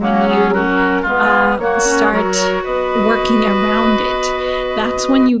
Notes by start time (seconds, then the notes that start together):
0.00 F#3 A#3 C#4 F#4
0.27 B3 G#4
0.52 C#4 F#4 A#4
1.02 G#3 B3 F4
1.08 B4
1.58 A#3 F#4 C#5
1.85 C#4
2.11 F#3 F#4 A#4
2.63 B3 B4 D#5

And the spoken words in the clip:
when you um, start working around it, that's when you